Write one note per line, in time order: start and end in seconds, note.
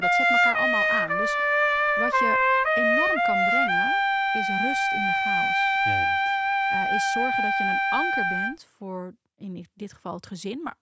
0.01 0.54 F5
0.54 1.07 D#5
1.08 2.12 D5
2.12 2.64 C5
2.64 3.16 D#5
3.16 3.68 F5
3.68 8.55 G5